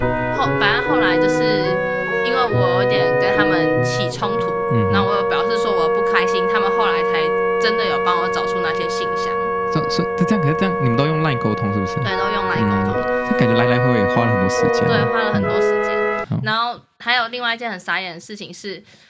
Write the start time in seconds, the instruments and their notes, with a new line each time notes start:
0.00 tuba B2, trombone D#4, horn F#4, trumpet B4
0.43 tuba C#3, trombone C#4
0.81 tuba D#3, trombone B3
1.63 tuba F#3, trumpet C#5
2.09 trombone A#3
2.47 tuba B2, trombone B3, trumpet D#5
2.91 tuba C#3
3.35 tuba D#3
3.75 tuba B2
4.17 tuba F#3, trombone A#3, trumpet C#5
12.07 trombone F#4, horn A#4
12.91 tuba B3, horn B4, trumpet D#5
14.55 tuba A#3
15.41 tuba G#3, trombone G#4, trumpet E5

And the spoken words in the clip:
后反正后来就是。因为我有点跟他们起冲突，嗯哼，那我有表示说我不开心，他们后来才真的有帮我找出那些信箱。所所以这样，可是这样，你们都用 LINE 沟通是不是？对，都用 LINE 沟通。嗯、感觉来来回回也花了很多时间。对，花了很多时间。嗯、然后还有另外一件很傻眼的事情是，